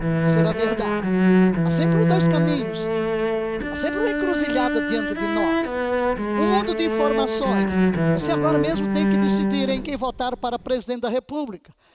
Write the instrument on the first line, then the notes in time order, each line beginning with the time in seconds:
cello
0.00 E3
0.52 A3
0.77 G#3
1.02 F#3
1.55 E3
2.57 A3
3.62 D4
5.15 E4
5.65 B3
6.17 G#3
6.64 A3
7.45 G3
7.68 F#3
7.96 E3
8.19 D3
8.73 G3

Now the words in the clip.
ser a verdade? Há sempre dois caminhos Há sempre uma encruzilhada diante de nós. Um mundo de informações. Você agora mesmo tem que decidir em quem votar para presidente da República,